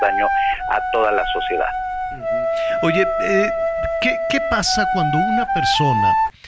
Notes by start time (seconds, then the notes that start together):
0.00 G5
0.58 F#5
2.18 E5
4.63 F#5
5.47 G5
5.73 A5